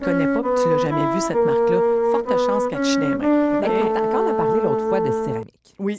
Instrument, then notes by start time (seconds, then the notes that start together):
bassoon
0.00 C#4
0.42 B3
0.89 E4
1.32 A#3
2.25 B3
2.72 C#4
3.20 D4
3.63 A3